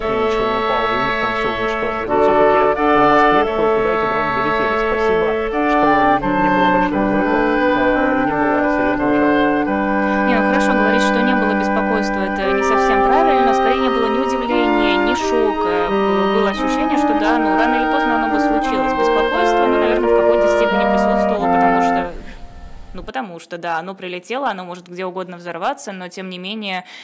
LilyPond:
<<
  \new Staff \with { instrumentName = "flute" } { \time 4/4 \tempo 4 = 87 e''2. d''4 | fis''4 e''2. | fis''8 g''8 a''4 g''2~ | g''4 fis''4 g''2~ |
g''2~ g''16 ais''16 g''4. | ais''1 | gis''4 g''2. | f''8 dis''8 d''4 dis''4 f''4 | }
  \new Staff \with { instrumentName = "oboe" } { \time 4/4 cis''2. a'4 | d''4 cis''2. | d''4 c''4 b'2 | a'8 b'8 c''4 b'2~ |
b'2 d''4 dis''4~ | dis''4 f''4 dis''2~ | dis''4 ais'2 c''4~ | c''4 ais'2 a'4 | }
  \new Staff \with { instrumentName = "clarinet" } { \time 4/4 a'2. fis'4 | a'1~ | a'4 d'2.~ | d'1~ |
d'2 g'2~ | g'4 f'4 g'8 gis'8 g'4 | dis'1 | f'2 ais4 c'4 | }
  \new Staff \with { instrumentName = "bassoon" } { \time 4/4 a2. d4 | d'4 a2. | d'4 fis4 g8 a8 b8 c'8 | d'4 d4 g2~ |
g2 c'2~ | c'4 d'4 dis'4 g4 | c'8 d'8 dis'4. d'8 c'8 ais8 | a4 ais8 gis8 g4 f4 | }
>>